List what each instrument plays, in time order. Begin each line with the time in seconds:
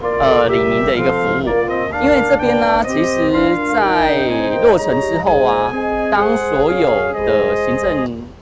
0.00 tuba A#3, trombone F4, horn A#4, trumpet D5
0.23 tuba A3
0.46 tuba G3, trombone G4, trumpet E5
0.94 tuba F3, trombone C4, horn A4, trumpet F5
1.40 tuba A#3, trombone A#3, horn F4, trumpet D5
1.66 trombone C4, trumpet D#5
1.90 trombone D4, horn A#4, trumpet F5
2.39 tuba B3, horn D5, trumpet G5
2.83 tuba C4, trombone G4, horn C5, trumpet D#5
3.32 tuba D4, trombone F4, trumpet F5
3.55 horn A#4
3.81 tuba D#4, trombone D#4, trumpet G5
4.03 tuba D4
4.27 tuba C4, horn C5, trumpet G#5
4.51 tuba A#3, trumpet G5
4.74 tuba G#3, horn C#5, trumpet A#5
4.99 tuba G3
5.24 tuba G#3, horn C5, trumpet G#5
5.71 tuba C4, trombone G#4, horn D#5
6.15 tuba G#3, horn C5, trumpet F#5
6.66 tuba C#4, horn C#5, trumpet F5
7.13 tuba G#3, horn C5, trumpet D#5